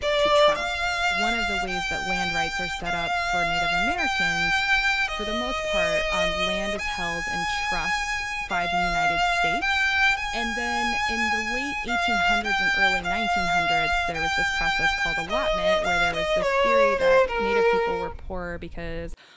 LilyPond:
\new Staff \with { instrumentName = "violin" } { \time 4/4 \tempo 4 = 106 d''4 f''2 g''4~ | g''4 f''2 g''4~ | g''4 dis''2. | gis''2. f''4~ |
f''4 g''4 gis''2~ | gis''4 f''4 g''4 f''4~ | f''4 g''2 dis''4 | f''8 dis''8 cis''4 c''8 ais'4. | }